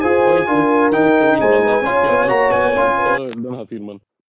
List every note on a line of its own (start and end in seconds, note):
0.00 0.48 F4
0.00 0.46 G#4
0.00 0.46 C5
0.00 0.91 G#5
0.46 0.92 D4
0.46 0.92 F4
0.46 1.38 A#4
0.92 1.83 D#4
0.92 1.38 D#4
0.92 1.37 G5
1.39 1.81 G#3
1.39 1.63 C5
1.39 2.29 G#5
1.63 1.82 B4
1.81 2.03 C#4
1.81 2.27 F4
1.81 2.96 C#5
2.08 2.29 B3
2.27 2.52 A#3
2.27 2.73 F#4
2.27 2.51 A#5
2.51 2.74 B3
2.51 3.18 G#5
2.74 3.18 C#4
2.74 3.18 F4
2.97 3.18 B4